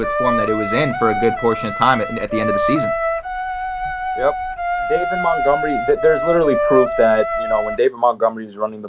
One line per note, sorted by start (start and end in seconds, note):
0.02 0.46 D5
0.46 0.92 E5
0.92 1.36 F#5
1.36 2.27 E5
2.30 2.75 D5
2.75 3.21 E5
3.22 4.56 F#5
4.56 5.93 F5
5.94 6.39 E5
6.42 6.85 D5
6.85 7.77 E5